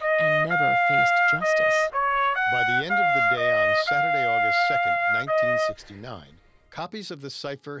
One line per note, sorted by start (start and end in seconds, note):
0.00 0.48 D#5
0.49 1.40 F5
1.40 1.88 D#5
1.92 2.35 C#5
2.35 2.83 F#5
2.88 3.36 F5
3.36 3.84 D#5
3.86 5.27 F5
5.27 5.75 D#5